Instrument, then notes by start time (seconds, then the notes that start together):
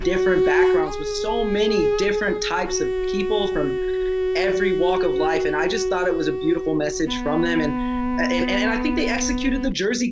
viola
0.02 F#4
0.87 G#4
2.65 F#4
7.05 B3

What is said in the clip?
different backgrounds, with so many different types of people from every walk of life. And I just thought it was a beautiful message from them. And and, and I think they executed the jersey